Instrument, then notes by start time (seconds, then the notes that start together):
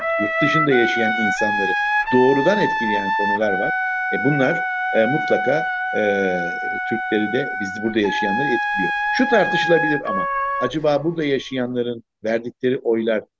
trumpet
0.00 E5
0.70 F#5
1.37 G#5
2.06 A5
3.39 F#5
8.03 G#5
10.04 C#5